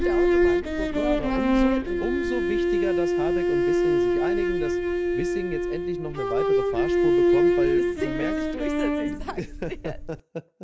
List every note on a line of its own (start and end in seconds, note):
0.00 0.61 F4
0.64 0.93 D#4
0.93 1.21 D4
1.21 1.82 C4
1.86 6.14 F4
6.14 6.74 G4
6.74 7.96 F4
7.96 8.57 D#4
8.58 9.19 D4